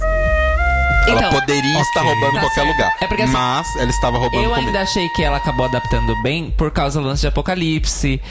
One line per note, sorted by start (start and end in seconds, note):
0.00 0.56 D#5
0.56 1.15 F5
1.15 1.45 G5
1.48 1.78 G#5
1.78 2.36 A#5
2.36 2.96 A5
2.97 6.27 A#5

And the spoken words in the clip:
ela Então, poderia ok. estar roubando Tá qualquer certo. lugar. É porque, assim, mas ela estava roubando Eu comida. ainda achei que ela acabou adaptando bem por causa do lance de Apocalipse.